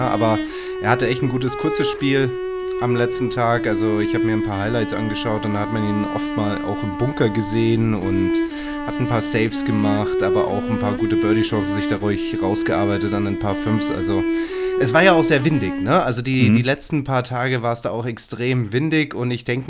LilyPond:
\new Staff \with { instrumentName = "viola" } { \time 4/4 \tempo 4 = 120 dis'4 fis'2 gis'4 | fis'2. e'4~ | e'4 d'2.~ | d'1 |
e'4 d'2 cis'4 | fis'4 b4 e'4 d'4 | e'2. d'4 | e'4 fis'4 e'8. d'16 cis'4 | }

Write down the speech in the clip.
Aber er hatte echt ein gutes kurzes Spiel am letzten Tag. Also ich habe mir ein paar Highlights angeschaut und da hat man ihn oft mal auch im Bunker gesehen und hat ein paar Saves gemacht, aber auch ein paar gute Birdie-Chancen sich da ruhig rausgearbeitet an ein paar Fünfs. Also es war ja auch sehr windig, ne? Also die, die letzten paar Tage war es da auch extrem windig und ich denke